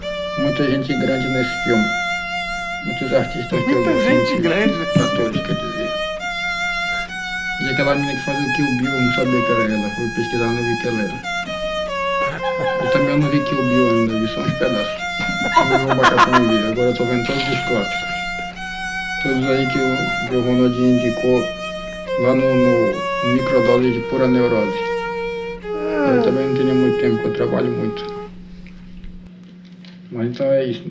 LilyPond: \new Staff \with { instrumentName = "violin" } { \time 4/4 \tempo 4 = 68 d''4 f''2. | c''4 d''4 dis''4 f''4 | fis''4 gis''4 f''8 cis''8 gis''4~ | gis''8. f''16 dis''8 cis''8 c''4 cis''4 |
dis''4 f''4 dis''4 f''4~ | f''4 fis''4 f''4 dis''4~ | dis''4 c''4 cis''8 c''8 ais'4~ | ais'4 gis'2. | }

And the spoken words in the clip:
muita gente grande nesse filme. Muitos artistas que eu Muita gosto. gente muitos grande nesse Atores, quer dizer. E aquela menina que faz o Kill Bill, eu não sabia que era ela. Fui pesquisar, não vi que ela era. E também eu não vi Kill Bill ainda, vi só uns pedaços. Também vou baixar pra me ver. Agora eu tô vendo todos os clássicos. Todos aí que o, que o Ronaldinho indicou lá no, no, microdose de pura neurose. Eu também não tenho muito tempo, porque eu trabalho muito. Mas então é isso.